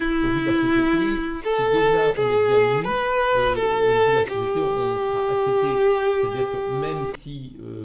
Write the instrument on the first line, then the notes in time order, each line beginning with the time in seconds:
violin
0.00 E4
1.44 A4
2.16 G#4
2.84 B4
3.55 A4
4.29 G4